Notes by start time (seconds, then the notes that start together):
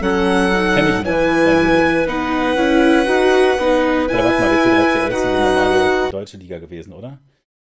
0.00 F#3 C#4 A4 F#5
0.53 D#4
1.04 E3 E4 B4 G#5
2.06 B3 D#4 F#5
2.55 C#4 E4
3.05 D#4 F#4
3.57 B3 D#4
4.08 E4 G#5
5.10 D#4 F#4 F#5